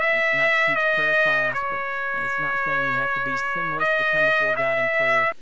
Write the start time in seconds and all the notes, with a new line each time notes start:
0.00 E5
0.75 D#5
1.53 C#5
3.79 D#5
4.56 E5